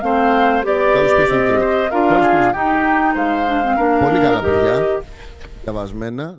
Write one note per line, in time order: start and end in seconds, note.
0.00 0.64 A3
0.00 0.63 C4
0.00 0.66 C5
0.00 0.62 F5
0.63 1.27 B3
0.63 1.88 G4
0.63 1.28 D5
0.63 1.60 D5
1.27 1.89 C4
1.27 1.90 D#5
1.60 1.90 C5
1.90 2.54 D4
1.90 2.54 F4
1.90 2.21 A#4
1.90 2.52 F5
2.21 2.52 G#4
2.52 3.46 D#4
2.52 3.15 D#4
2.52 3.14 G4
2.52 3.15 G5
3.14 3.77 G#3
3.14 3.76 C5
3.14 4.39 F5
3.46 3.62 D4
3.63 3.77 C4
3.76 4.39 A#3
3.76 4.39 D4
3.76 5.01 A#4
4.39 5.01 D#3
4.39 5.03 G4
4.39 5.01 D#5